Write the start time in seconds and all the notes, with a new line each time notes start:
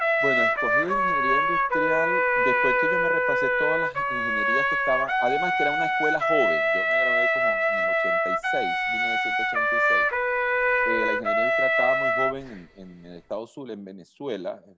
0.00 E5
0.56 D5
0.89 C#5
1.70 B4
3.94 C#5
5.08 F#5
6.19 E5
8.43 F#5
9.54 D5
10.11 B4
11.24 E5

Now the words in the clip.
Bueno, escogí ingeniería industrial después que yo me repasé todas las ingenierías que estaban, además que era una escuela joven, yo me gradué como en el 86, 1986. Eh, la ingeniería industrial estaba muy joven en, el estado Zulia, en Venezuela.